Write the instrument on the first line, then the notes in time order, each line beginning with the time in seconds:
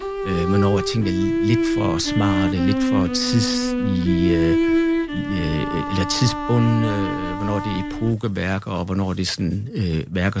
viola
0.00 G4
1.02 E4
2.04 D4
2.55 C4
3.06 B3
4.06 E4
5.08 D4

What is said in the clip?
Øh, hvornår er tingene lidt for smarte, lidt for tidslige, øh, øh, eller tidsbundne, øh, hvornår det er epokeværker, og hvornår det er sådan, øh, værker,